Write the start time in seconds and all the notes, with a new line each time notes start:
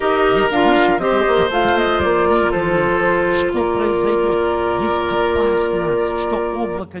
0.00 D#4 G4 A#4 D#5
0.50 D4 F4 F5
0.98 C4 G4 C5 D#5
1.27 A#3
1.49 A3 F4 F5
1.77 D#5
2.00 A#3 D5
2.28 A#4
2.50 F3 A4 C5
3.53 A#3 A#4 D5